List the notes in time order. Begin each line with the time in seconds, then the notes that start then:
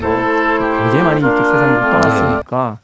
0.00 A3 E4 A4 C5
0.59 G4
1.21 A#3 D4 F4 D5
1.79 A3 C4